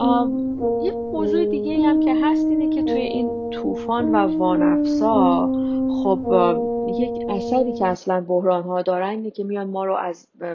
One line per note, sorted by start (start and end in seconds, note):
0.00 0.57 C4
0.60 1.16 A#3
1.16 1.72 G#3
1.73 2.85 D#4
2.85 3.98 A#3
3.99 4.55 D#4
4.55 5.11 D4
5.11 6.23 C4
6.23 7.93 A#3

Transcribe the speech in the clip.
یه موضوع دیگه هم که هست اینه که توی این طوفان و وانفسا خب یک اثری که اصلا بحران ها دارن اینه که میان ما رو از